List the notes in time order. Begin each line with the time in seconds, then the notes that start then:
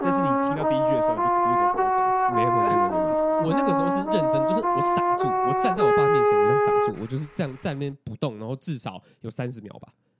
0.00 C#4
0.61 D#4
1.16 F4
1.76 F#4
2.32 F4
2.90 D#4
3.47 C#4
4.05 D#4
4.62 F4
5.19 F#4
5.78 G#4